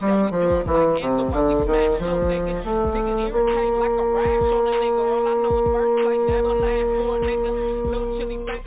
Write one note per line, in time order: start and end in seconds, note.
0.01 0.30 G3
0.30 0.63 F3
0.66 0.99 E3
1.00 1.32 C3
1.32 1.65 D3
1.66 1.98 D#3
1.98 2.64 F3
2.64 3.30 A3
3.31 8.59 A#3